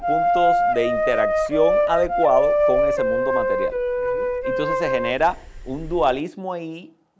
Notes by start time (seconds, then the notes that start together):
0.00 F5
0.74 D#5
1.50 D5
1.86 D#5
2.07 F5
2.24 D5
2.96 C5
3.70 B4
4.42 C5